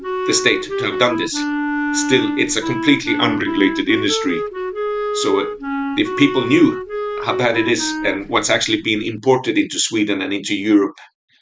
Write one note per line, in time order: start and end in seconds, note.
0.00 0.64 F#4
0.67 0.87 G4
0.87 1.06 F#4
1.06 1.27 E4
1.32 2.58 D4
2.58 3.00 E4
3.02 3.42 D4
3.42 3.85 E4
3.85 4.07 F#4
4.07 4.27 A4
4.27 4.49 G#4
4.51 4.72 F#4
4.72 5.58 G#4
5.58 6.00 C#4
6.01 6.86 F#4
6.86 7.26 G#4
7.26 7.47 F#4
7.51 7.72 E4
7.75 8.18 D#4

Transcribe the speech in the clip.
the state to have done this. Still, it's a completely unregulated industry. So, uh, if people knew how bad it is and what's actually being imported into Sweden and into Europe,